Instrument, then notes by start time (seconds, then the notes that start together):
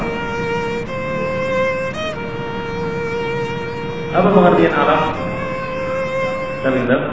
violin
0.00 A#4
0.86 C5
1.93 D#5
2.13 A#4
4.30 G#4
4.70 A#4
5.14 C5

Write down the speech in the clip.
Apa pengertian alam? Terlihat?